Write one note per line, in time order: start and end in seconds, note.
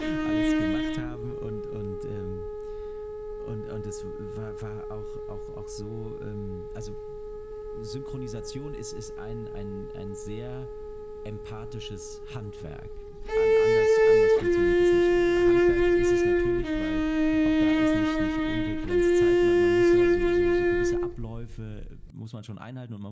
0.00 1.11 D#4
1.11 13.29 G#4
13.29 14.40 A4
14.42 16.63 F4
16.63 18.85 D#4
18.88 21.10 F4